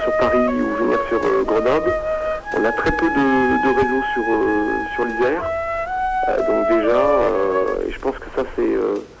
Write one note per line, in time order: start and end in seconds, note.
0.00 0.47 D#5
0.47 1.43 C#5
1.44 2.39 D#5
2.39 5.39 G#5
5.39 5.86 E5
5.86 6.34 F#5
6.36 6.82 E5
6.82 7.30 D5
7.32 7.80 C#5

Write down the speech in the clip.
sur Paris ou venir sur Grenoble. On a très peu de, réseaux sur sur euh, donc déjà, et je pense que ça c'est